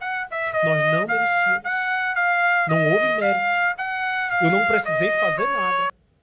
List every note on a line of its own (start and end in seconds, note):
0.00 0.27 F#5
0.30 0.52 E5
0.52 1.06 D#5
1.08 1.61 F5
1.63 2.15 F#5
2.15 2.68 F5
2.69 3.21 D#5
3.21 3.75 F5
3.77 4.30 F#5
4.30 4.84 F5
4.85 5.37 D#5
5.37 5.90 C#5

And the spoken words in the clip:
Nós não merecíamos. Não houve mérito. Eu não precisei fazer nada.